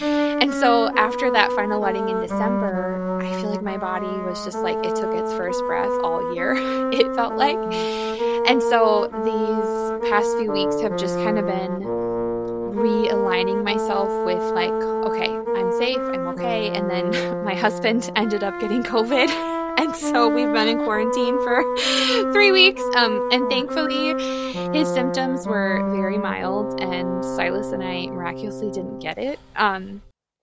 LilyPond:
\new Staff \with { instrumentName = "bassoon" } { \time 4/4 \tempo 4 = 66 d'8 cis'8 b4 a8 g8 fis4 | gis4 a4 b4 c'4 | a4 ais4 a4 ais8 d8 | f4 ais,4 ais4 a4~ |
a4 ais8 c'8 f2 | f'4 e'4 d'4 b4 | c'4 b4 c'4 f4 | g4 c2. | }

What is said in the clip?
And so after that final wedding in December, I feel like my body was just like it took its first breath all year. It felt like. Mm. And so these past few weeks have just kind of been realigning myself with like, okay, I'm safe, I'm okay. And then my husband ended up getting COVID. And so we've been in quarantine for three weeks. Um, and thankfully, his symptoms were very mild, and Silas and I miraculously didn't get it. Um,